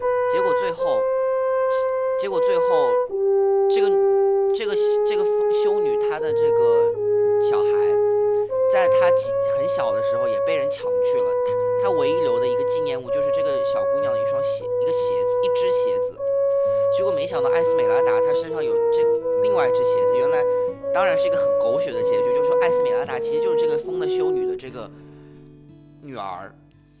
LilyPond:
\new Staff \with { instrumentName = "horn" } { \time 4/4 \tempo 4 = 78 b'4 c''2 b'4 | g'2 gis'2 | ais'4 gis'2 c''4 | cis''2 b'2~ |
b'4 cis''2 b'4~ | b'4 cis''4. b'4. | ais'4 b'2 cis''4~ | cis''8 b'4. ais'4 fis'4 | }